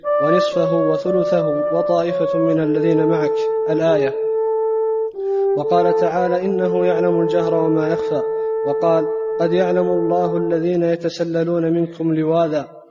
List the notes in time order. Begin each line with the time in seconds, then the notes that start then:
0.03 D5
0.51 C#5
1.05 D5
2.07 C#5
2.60 A4
3.86 G#4
4.10 A4
5.14 G4
5.61 A4
6.14 B4
6.41 A4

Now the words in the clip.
ونصفه وثلثه وطائفة من الذين معك. الآية. وقال تعالى إنه يعلم الجهر وما يخفى. وقال قد يعلم الله الذين يتسللون منكم لواذا